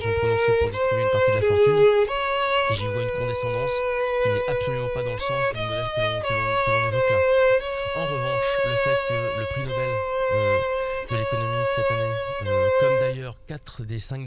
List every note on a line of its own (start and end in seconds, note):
0.00 0.69 A#4
0.72 1.40 C5
1.40 2.08 G#4
2.08 2.76 C#5
2.78 5.19 B4
5.19 5.54 C#5
5.54 6.23 D#5
6.23 6.92 C#5
6.92 7.60 C5
7.60 9.67 C#5
9.67 11.05 C5
11.08 12.45 C#5
12.45 13.13 C5